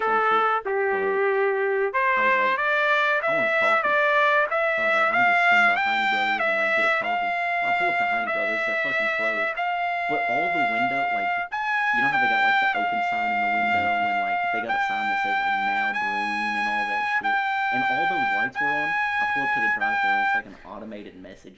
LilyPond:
\new Staff \with { instrumentName = "trumpet" } { \time 4/4 \tempo 4 = 94 a'4 g'2 c''4 | d''4 e''4 d''4 e''4 | f''4 g''4 e''4 f''4~ | f''4 e''2 f''4~ |
f''2 gis''4 g''4 | f''2. g''4~ | g''4 gis''2 g''4~ | g''4 gis''2 g''4 | }